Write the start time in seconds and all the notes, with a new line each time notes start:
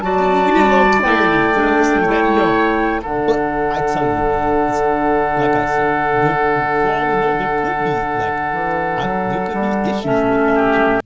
0.00 F#3 F#4 D5 A5
0.55 G3
1.02 A3 E4 G5
1.54 D4
2.01 E4 C#5
3.01 D3 D4 A4 F#5
8.52 E3
9.01 F#3
9.53 G3
10.03 A3 C#4 E5
10.54 G4